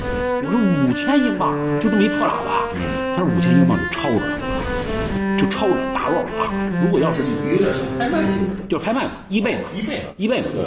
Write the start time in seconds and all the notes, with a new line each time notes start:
0.00 B3
0.43 C#4
0.90 D4
1.37 D3
1.84 D4
2.29 A#3
2.78 C4
3.26 F3
3.74 F4
3.94 E4
4.17 D4
4.40 C4
4.63 B3
4.86 A3
5.10 G3
5.53 C4
6.02 B3
6.30 A3
6.49 G3
6.71 F3
6.98 E3
7.17 D3
7.66 C3
8.09 G3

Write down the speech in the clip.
我说五千英镑就这么一破喇叭，嗯，他说五千英镑就超着了，就超着了大漏了啊！如果要是属于有点像拍卖性质。就是拍卖嘛，一倍嘛，一倍嘛一倍嘛。